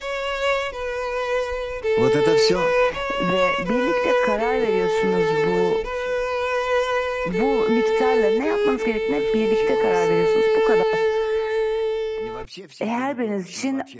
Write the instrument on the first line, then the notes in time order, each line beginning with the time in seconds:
violin
0.00 C#5
0.72 B4
1.82 A4
2.54 B4
2.93 C#5
3.65 B4
4.39 A4
5.84 B4
7.32 A4
8.43 G#4
8.78 A4